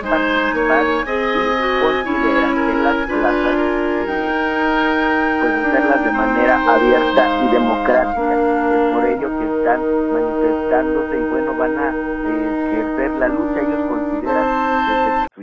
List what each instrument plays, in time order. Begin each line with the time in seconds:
0.00 bassoon G#3, clarinet D#4, oboe C5, flute G#5
0.53 bassoon A#3, oboe C#5
1.05 bassoon C4, clarinet G#4, oboe D#5
1.58 clarinet F#4
2.03 bassoon C#4, clarinet E4, oboe C#5
2.56 oboe A#4
3.07 bassoon D4, clarinet F4, oboe B4
3.57 oboe A#4
4.06 bassoon D#4, clarinet D#4, flute G5
5.61 bassoon D4
6.12 bassoon C4, oboe C5
6.63 bassoon A#3
7.12 bassoon G#3, flute F5
8.14 bassoon A#3, clarinet D4, oboe A#4
9.15 bassoon D#3, clarinet D#4, flute G5
12.22 bassoon D#4
13.25 bassoon D4
14.23 bassoon C4, oboe C5, flute A5